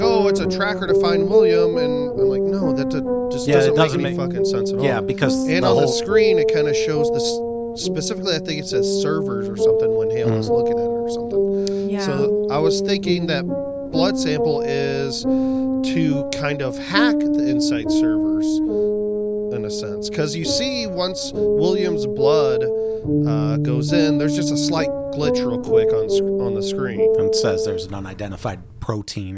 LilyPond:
\new Staff \with { instrumentName = "tuba" } { \time 4/4 \tempo 4 = 69 g8 fis8 g8 a8 b8 g8 c'8 b8 | a8 f8 g4 c'8 ais8 a4 | ais4 fis4 g4 a4 | ais4 g4 gis8 g8 f8 cis'8 |
c'8 ais4 c'4 cis'4 d'8~ | d'8 dis'4 gis2 cis'8~ | cis'8 gis4 a4 d4 d'8~ | d'8 cis'8 b8 a8 g4 a4 | }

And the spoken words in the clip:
"Oh, it's a tracker to find William," and I'm like, "No, that, that just Yeah, doesn't, doesn't make any make- fucking sense at all." yeah, because and the on whole, the screen it kind of shows this specifically i think it says servers or something when hale Mm-hmm. was looking at it or something Yeah. so i was thinking that blood sample is to kind of hack the Incite servers in a sense because you see once william's blood uh, goes in there's just a slight glitch real quick on on the screen And says there's an unidentified protein